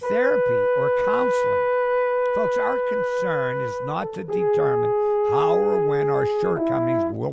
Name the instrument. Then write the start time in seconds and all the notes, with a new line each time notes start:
horn
0.01 B4
3.99 A4
4.28 G#4
6.56 E4